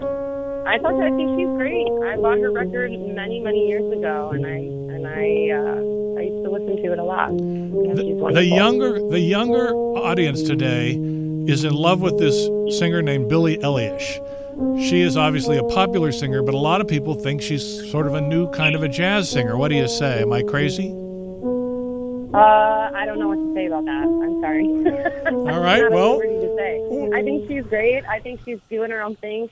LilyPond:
\new Staff \with { instrumentName = "tuba" } { \time 4/4 \tempo 4 = 70 cis'4 c'4 ais8 gis8 fis4 | gis4 cis4 gis2~ | gis8 f8 g4 gis4 ais4 | dis2 gis2 |
cis'4 c'4 ais4 gis4~ | gis4 cis'4. b8 ais8 gis8 | fis4 b4 cis'4 dis'4 | e'8 dis'8 cis'8 b8 a4. gis8 | }